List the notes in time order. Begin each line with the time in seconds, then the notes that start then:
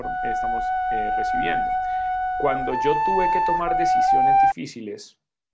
0.00 F#5
2.69 A5
3.64 F#5
4.07 G5